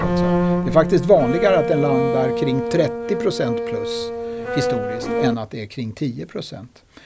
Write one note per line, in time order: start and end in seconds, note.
0.00 1.14 F3
1.18 4.44 A#3
4.44 5.02 B3
5.05 5.34 A#3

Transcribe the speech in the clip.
Mm. Alltså. Det är faktiskt vanligare att den landar kring 30 procent plus historiskt än att det är kring 10 procent.